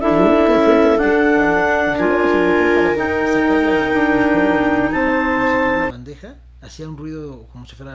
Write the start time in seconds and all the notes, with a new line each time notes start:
0.00 D4 E4 A4 E5
0.49 C#4
0.97 D4 F#5
1.97 F4 A#4 G#5
2.96 D#4 G5
3.93 D4
4.92 C4 C5 A5